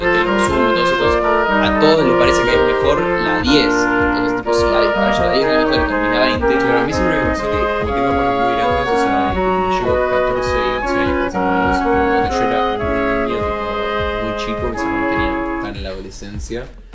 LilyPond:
<<
  \new Staff \with { instrumentName = "flute" } { \time 4/4 \tempo 4 = 122 c''2 d''4 dis''4 | d''4 c''2 ais'4~ | ais'4 d''4 dis''4. cis''8 | c''4 ais'8 gis'8 dis''2 |
f''2 fis''4 ais''4 | dis''4 gis''2 fis''4~ | fis''2 e''4 dis''4~ | dis''2 cis''2 | }
  \new Staff \with { instrumentName = "oboe" } { \time 4/4 a'8 ais'8 c''4. ais'4 a'8 | ais'2 a'4 f'4~ | f'4 ais'2 gis'8 g'8 | gis'4 g'4 gis'4 c''4 |
cis''1 | b'4 dis''4 cis''8 b'8 ais'4 | cis''4 dis''4 cis''4 c''4~ | c''2 gis'2 | }
  \new Staff \with { instrumentName = "clarinet" } { \time 4/4 f'2. dis'4 | f'4 g'4 f'8 dis'8 d'4~ | d'4 f'4 ais4 dis'4~ | dis'4 cis'4 dis'4 gis'4~ |
gis'2 cis'4 fis'4~ | fis'2 f'4 cis'4~ | cis'4 gis'2.~ | gis'2 e'2 | }
  \new Staff \with { instrumentName = "bassoon" } { \time 4/4 f8 g8 a8 f8 ais8 a8 g4 | f4 dis4 f4 ais,4~ | ais,4 ais8 gis8 g8 f8 dis4 | gis4 ais4 c'4 gis4 |
cis'4. b8 ais8 gis8 fis4 | b2 cis'4 fis4 | ais4 c'4 cis'4 gis4~ | gis2 cis2 | }
>>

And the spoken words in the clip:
de Te lo resumo, todos estos, a todos les parece que es mejor la 10. Entonces, tipo, si la, para ellos la 10 es la mejor y para mí la 20. Claro, a mí siempre me pasó que como tengo hermanos muy grandes, o sea, de que me llevo 14 y 11 años con mis hermanos, como que cuando yo era muy niño, tipo muy chico, mis hermanos tenían, estaban en la adolescencia